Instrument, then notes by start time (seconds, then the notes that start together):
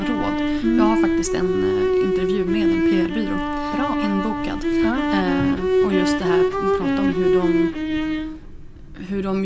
viola
0.00 D4
0.63 E4
1.25 F#4
2.47 E4
3.09 D4
4.63 E4
4.94 D4
5.24 C#4
5.58 F#4
5.90 D4
6.20 F#4
6.51 G4
6.81 C#4
7.12 F#4
7.41 E4
7.73 D#4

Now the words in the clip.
råd. Jag har faktiskt en eh, intervju med en PR-byrå Bra. inbokad. Ja. Eh, och just det här, prata om hur de, hur de